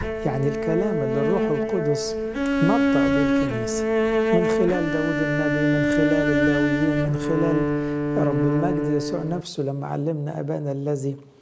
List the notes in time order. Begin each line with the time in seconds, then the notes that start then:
0.02 A3
2.34 C#4
3.50 A3
4.72 D4
7.08 D3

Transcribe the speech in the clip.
يعني الكلام اللي الروح القدس نطق بيه الكنيسة من خلال داود النبي من خلال اللاويين من خلال رب المجد يسوع نفسه لما علمنا أبانا الذي